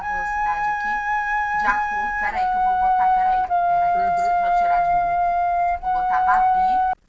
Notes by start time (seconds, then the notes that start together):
0.00 G#5
2.32 F#5
3.48 F5
5.79 F#5